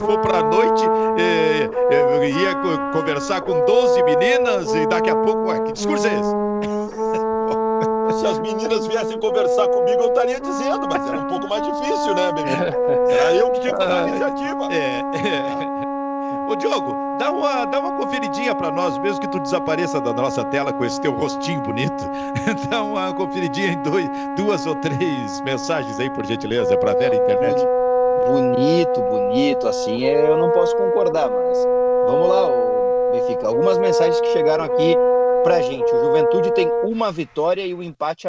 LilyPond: \new Staff \with { instrumentName = "trombone" } { \time 4/4 \tempo 4 = 52 a4. b8 cis'4 b4 | a4 gis4 a2 | b4 cis'4 d'4 b4 | cis'1~ |
cis'1~ | cis'2. b4~ | b2 ais4 b4~ | b4 ais4 b4 ais4 | }